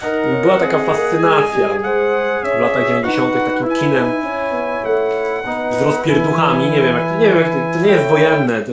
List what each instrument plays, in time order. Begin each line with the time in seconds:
0.00 tuba D#4, trombone A#4, horn D#5, trumpet F#5
0.30 tuba C#4
0.59 tuba C4, trombone G#4
0.93 tuba A#3
1.18 tuba G#3, trumpet G#5
1.53 tuba G3
1.83 tuba G#3, horn C5, trumpet F#5
2.42 tuba C#4, horn C#5, trumpet E5
3.02 tuba D#4, trombone F#4, horn B4, trumpet F#5
3.62 trombone E4, tuba E4
3.68 trumpet G#5
3.96 tuba D#4
4.22 tuba C#4, horn C#5
4.51 tuba B3
4.84 tuba A3, trumpet F#5
5.44 tuba B3, trombone D#4, horn B4
6.06 tuba E3, trombone E4, trumpet G#5
7.86 tuba A3, horn C#5, trumpet G5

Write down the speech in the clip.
była taka fascynacja w latach 90. takim kinem z rozpierduchami, nie wiem jak to, nie wiem jak to, to nie jest wojenne, to